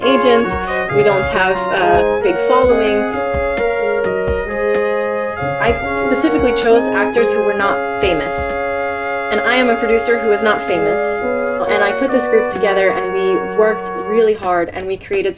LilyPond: <<
  \new Staff \with { instrumentName = "trumpet" } { \time 4/4 \tempo 4 = 134 cis''4. dis''8 f''4 ais''4 | gis''4 fis''2 f''4~ | f''4 dis''2. | f''2 fis''4 gis''4~ |
gis''4 f''2.~ | f''1~ | f''2 fis''4 d''4 | cis''1 | }
  \new Staff \with { instrumentName = "horn" } { \time 4/4 gis'4 ais'8 c''8 cis''2 | c''4 cis''4 dis''4 cis''4~ | cis''2 c''2 | cis''4 gis'4 ais'4 gis'4 |
c''4 cis''2.~ | cis''1 | d''4 cis''2 b'4 | ais'1 | }
  \new Staff \with { instrumentName = "trombone" } { \time 4/4 f'4 fis'4 gis'4 fis'8 f'8 | dis'4 ais'4 gis'2 | ais'2 gis'2~ | gis'4 cis'2 dis'4 |
gis'1~ | gis'1~ | gis'2 fis'2~ | fis'1 | }
  \new Staff \with { instrumentName = "tuba" } { \time 4/4 cis'4 fis4 cis4 fis4 | gis4 ais4 c'4 cis'4 | ais8 gis8 fis4 gis2 | cis4 cis'8 c'8 ais4 c'4 |
gis4 cis'2.~ | cis'1 | gis4 b4 ais4 b4 | fis1 | }
>>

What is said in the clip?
agent, we don't have a big following. I specifically chose actors who were not famous. And I am a producer who is not famous. And I put this group together and we worked really hard and we created